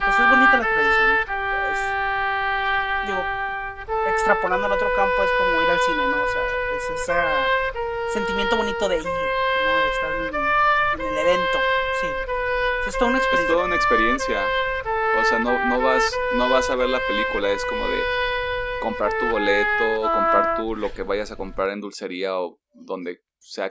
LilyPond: \new Staff \with { instrumentName = "oboe" } { \time 4/4 \tempo 4 = 93 g'4 a'4 g'2~ | g'2 a'4 b'4~ | b'2. c''4 | ais'2 c''2 |
d''4 c''2 b'4 | c''4 d''4 c''4 a'4 | g'8 a'8 b'4 c''4 b'4~ | b'4. a'8 gis'4 e'4 | }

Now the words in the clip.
pues es bonita la tradición, ¿no? Es, digo, extrapolando al otro campo es como ir al cine, ¿no? O sea, es ese sentimiento bonito de ir, ¿no? De estar en, en el evento, sí. Es toda una Es experiencia. toda una experiencia. O sea, no, no vas, no vas a ver la película, es como de comprar tu boleto, comprar tú lo que vayas a comprar en dulcería o donde sea